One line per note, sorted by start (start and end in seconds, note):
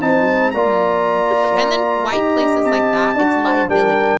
0.00 0.53 C4
0.00 0.53 D#4
0.00 0.54 C5
0.00 0.50 A5
0.50 2.11 A#3
0.50 2.11 F4
0.50 2.09 D5
0.50 2.61 A#5
2.09 2.38 D#4
2.09 3.16 G4
2.09 3.14 D#5
2.38 2.64 D4
2.64 3.14 C4
2.64 3.69 A5
3.14 3.67 D4
3.14 3.68 F#4
3.14 3.41 D5
3.44 3.69 C5
3.68 4.17 G3
3.68 4.17 D4
3.68 4.17 A#4
3.68 4.17 G5